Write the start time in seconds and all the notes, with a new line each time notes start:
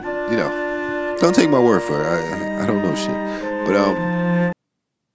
0.00 D4 F4 D5 A5
1.17 A#3 A#5
2.27 G3 D#4 D#5
3.39 G#3 C5 A5
3.97 F3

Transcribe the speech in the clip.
you know, don't take my word for it. I I don't know shit, but um,